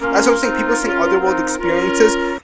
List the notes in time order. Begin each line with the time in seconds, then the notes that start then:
0.00 A#3 C#4 F4 A#4
0.40 C4 D#4
0.80 C#4 F4
1.19 C4 D#4
1.57 C#4 F4 A#4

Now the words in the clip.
that's what I'm saying. People are other world experiences,